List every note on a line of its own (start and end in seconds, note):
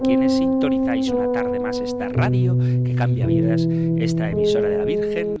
0.00 1.06 C4
1.06 2.13 B3
2.15 3.22 B2
3.22 4.30 E3
4.30 5.36 G#3